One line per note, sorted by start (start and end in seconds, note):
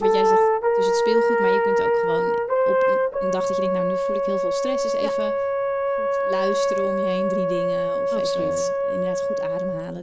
0.01 0.62 A4
0.62 2.48 A#4
2.48 3.11 C5
3.12 9.98 C#5